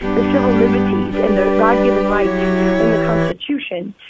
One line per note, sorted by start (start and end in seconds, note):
0.00 1.09 G2
0.00 1.11 B3
0.00 1.12 D4
0.00 1.12 G4
1.09 2.20 G3
1.09 2.20 D4
1.09 3.32 G4
1.09 2.23 B4
2.20 2.79 F#3
2.20 3.31 E4
2.20 3.32 C#5
2.79 3.32 E3